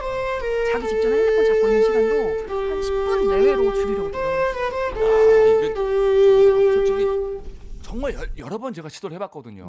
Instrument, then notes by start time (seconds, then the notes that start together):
viola
0.00 C5
0.41 A#4
0.81 A4
2.48 G4
4.12 C5
4.54 B4
4.71 C5
4.95 A4
5.75 G4